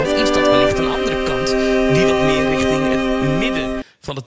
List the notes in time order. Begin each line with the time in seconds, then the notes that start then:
0.00 B3 D4 G4 D5
0.73 C4 D#5